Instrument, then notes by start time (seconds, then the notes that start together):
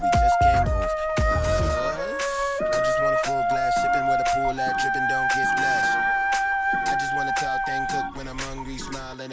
flute
0.00 F5
0.64 D#5
1.95 C#5
2.58 D#5
3.24 F5
4.56 G5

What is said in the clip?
we just can't move. Cause I just want a full glass, sipping where the pool at, dripping, don't get splashed. I just want a tall thing cook when I'm hungry, smiling